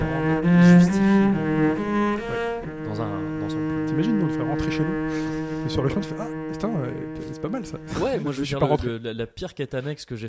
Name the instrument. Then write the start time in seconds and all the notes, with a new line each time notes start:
cello
0.00 D#3
0.43 F3
0.89 G3
1.33 D#3
1.76 G#3
2.18 A#3
2.65 D#3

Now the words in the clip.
rendre, les justifier dans quelque chose. Ouais. Dans un ensemble plus grand. T'imagines, nous, on devrait rentrer chez nous. Et sur le chemin, tu fais Ah, putain, euh, c'est pas mal ça. Ouais, moi je veux suis dire, pas le- la, la pire quête annexe que j'ai